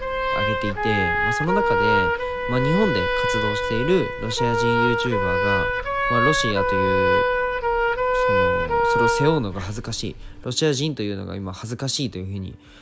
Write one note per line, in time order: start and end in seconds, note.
0.00 0.72 C5
0.75 1.47 G#4
1.47 2.18 A#4
2.18 4.35 B4
4.36 5.09 A#4
5.10 5.83 B4
5.84 6.54 C#5
6.54 7.61 B4
7.61 7.96 A#4
7.96 8.68 B4
8.68 9.41 A#4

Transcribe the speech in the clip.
上げていて、まあ、その中で、まあ、日本で活動しているロシア人 YouTuber が、まあ、ロシアというそのそれを背負うのが恥ずかしい。ロシア人というのが今恥ずかしいというふうに